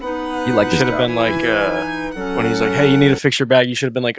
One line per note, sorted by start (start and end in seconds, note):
0.00 1.06 B3
0.00 1.09 D#4
0.00 2.15 B4
0.00 1.07 F#5
1.06 2.13 E3
1.06 1.60 E4
1.06 2.11 G#5
1.60 2.14 D#4
2.11 3.19 F#3
2.11 3.19 C#4
2.11 3.19 A4
2.11 3.18 F#5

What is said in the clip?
He liked. should have been He- like, uh, when he's like, "Hey, you need to fix your bag." You should have been like